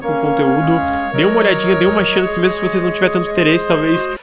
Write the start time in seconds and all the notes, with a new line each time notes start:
0.00 A#3 C#4 C#5 F5
0.60 G#3
1.11 F#3 A#4 D#5
2.24 G#3 G#4
3.35 C5
3.90 F#4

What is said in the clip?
com o conteúdo. Dê uma olhadinha, dê uma chance, mesmo se vocês não tiverem tanto interesse, talvez